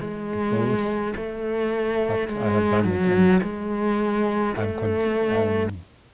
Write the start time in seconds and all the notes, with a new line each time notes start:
0.00 G#3
1.16 A3
2.27 G#3
2.84 F#3
3.42 G#3
4.55 A3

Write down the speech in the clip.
it, goes, but I have done it, and I'm con- I'm